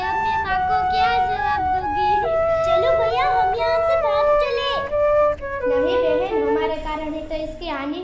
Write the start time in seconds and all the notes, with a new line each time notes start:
0.00 A5
0.45 F#5
1.35 G#5
1.57 F#5
1.81 G#5
2.23 E5
3.10 F#5
3.57 E5
4.01 D5
4.44 C#5
4.90 D5
5.40 C#5
5.60 B4
6.29 A4